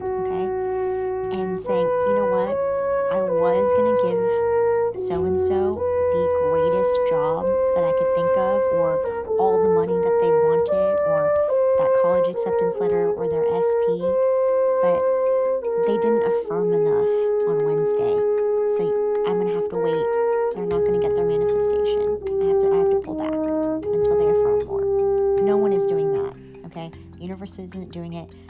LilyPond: \new Staff \with { instrumentName = "horn" } { \time 4/4 \tempo 4 = 73 fis'2 b'4 cis''4 | b'4 ais'4 fis'4 b'4~ | b'4 c''2 ais'16 a'8. | ais'4 d''4 c''4 ais'8 gis'8 |
ais'4 c''2 ais'4 | gis'1 | ais'4 gis'2 g'4 | dis'4 gis'4 g'2 | }